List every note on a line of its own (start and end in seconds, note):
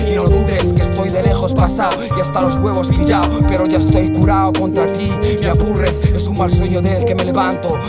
0.00 0.27 G#3
0.27 0.56 G3
0.60 1.18 F3
1.18 1.48 A#3
1.48 1.76 C4
1.76 2.35 C#4
2.37 2.96 C4
2.98 3.54 D4
3.54 4.73 D#4
4.73 5.15 G3
5.15 6.34 G#3
6.36 6.95 F3
6.98 7.26 A#3
7.26 7.55 C4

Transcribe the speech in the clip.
Y no dudes que estoy de lejos pasado y hasta los huevos pillado. Pero ya estoy curado contra ti. Me aburres, es un mal sueño del que me levanto.